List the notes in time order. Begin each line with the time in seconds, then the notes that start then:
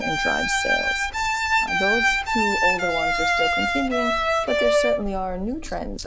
0.00 G5
1.13 A5
1.67 G5
2.26 A5
2.78 F5
3.91 E5
4.47 D5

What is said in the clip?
and drives sales. Uh, those two older ones are still continuing, but there certainly are new trends